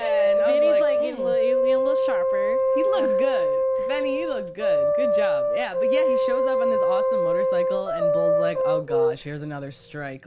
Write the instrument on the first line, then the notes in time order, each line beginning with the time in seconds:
horn
0.00 D5
1.16 C5
4.59 D5
5.72 C5
7.85 E5
7.99 D5
8.54 C5
8.88 A#4